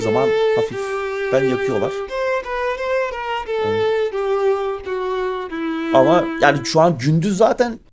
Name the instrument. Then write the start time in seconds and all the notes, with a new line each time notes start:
violin
0.00 A4
0.71 G4
2.09 C5
2.44 B4
2.77 C5
3.11 A#4
3.46 A4
4.12 G4
4.85 F#4
5.49 E4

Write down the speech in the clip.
zaman hafiften yakıyorlar. Ee, Ama yani şu an gündüz zaten